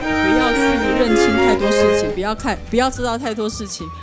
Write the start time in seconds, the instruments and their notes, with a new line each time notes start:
0.00 viola D#4, cello D#4, violin A#4 G5
0.53 cello A#3, viola C#4
0.80 cello C4, viola D#4
1.05 cello C#4, viola F4, violin G#4 F5
1.32 viola F#4, violin A#4
1.59 cello G#3, viola G#4, violin C5 D#5